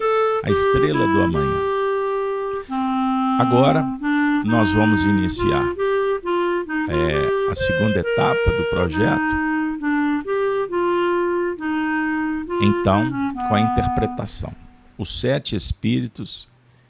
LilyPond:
\new Staff \with { instrumentName = "clarinet" } { \time 4/4 \tempo 4 = 135 a'4 g'4 e'4 g'4~ | g'2 c'2~ | c'4 d'4 dis'2 | f'4 g'4 f'4 dis'8 f'8 |
g'4 c''4 ais'2 | dis'2 d'4 g'4 | f'2 dis'2 | f'4 dis'8 cis'8 b2 | }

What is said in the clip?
A estrela do amanhã. Agora, nós vamos iniciar é, a segunda etapa do projeto. Então, com a interpretação, os sete espíritos